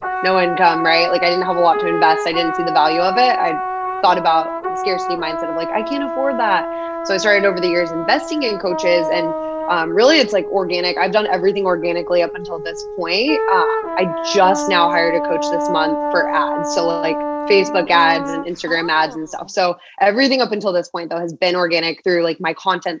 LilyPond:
\new Staff \with { instrumentName = "trombone" } { \time 4/4 \tempo 4 = 104 fis'2. gis'4 | fis'2. e'4 | fis'4 e'2.~ | e'2. dis'4~ |
dis'4 gis'2.~ | gis'2. a'4 | e'4 d'2.~ | d'2. cis'4 | }